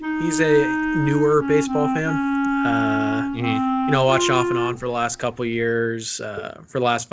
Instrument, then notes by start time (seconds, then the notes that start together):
clarinet
0.00 D#4
1.36 C#4
1.66 C4
2.04 C#4
3.39 C4
4.07 F4